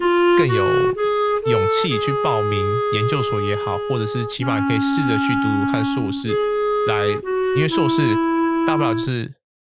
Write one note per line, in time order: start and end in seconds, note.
0.00 0.46 F4
0.46 0.93 F#4
0.94 1.41 G#4
1.42 1.87 A4
1.87 4.36 G#4
4.39 6.25 C#4
6.25 7.20 G#4
7.22 7.68 F#4
7.68 9.08 E4